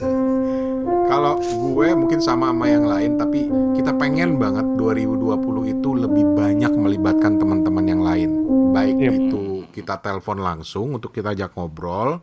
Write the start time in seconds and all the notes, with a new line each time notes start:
0.00 C4
0.86 F4
1.75 E4
2.61 D4
3.49 C4
6.07 D4
6.92 D#4
8.47 C4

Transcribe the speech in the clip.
Kalau gue mungkin sama sama yang lain, tapi kita pengen banget 2020 itu lebih banyak melibatkan teman-teman yang lain. Baik Yep. itu kita telepon langsung untuk kita ajak ngobrol,